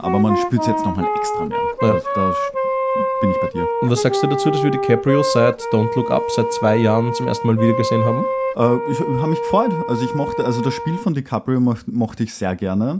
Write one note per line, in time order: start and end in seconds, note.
0.01 0.25 F#4
0.25 0.50 F4
0.54 0.98 D#4
0.98 1.48 G#4
1.49 1.75 A#4
1.77 2.01 C5
2.01 2.52 C#5
2.52 3.52 C5
3.52 3.89 A#4
3.94 4.05 G#4
4.05 5.05 G4
5.05 5.55 C5
5.57 7.55 A#4
7.55 8.56 C5
8.56 11.06 A#4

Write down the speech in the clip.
Aber man spürt es jetzt nochmal extra mehr. Ja. Da, da bin ich bei dir. Und was sagst du dazu, dass wir DiCaprio seit Don't Look Up seit zwei Jahren zum ersten Mal wieder gesehen haben? Äh, ich habe mich gefreut. Also ich mochte, also das Spiel von DiCaprio mocht, mochte ich sehr gerne.